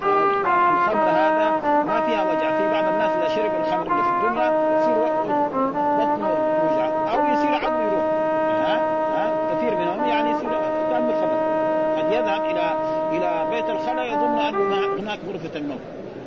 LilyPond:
\new Staff \with { instrumentName = "trombone" } { \time 4/4 \tempo 4 = 128 g'4 f'4 dis'4. d'8 | dis'1~ | dis'16 f'4 dis'2 d'8 c'16~ | c'16 d'4 dis'2 d'8.~ |
d'16 dis'2.~ dis'8.~ | dis'4~ dis'16 d'4 dis'4.~ dis'16~ | dis'1~ | dis'2 d'4 g'4 | }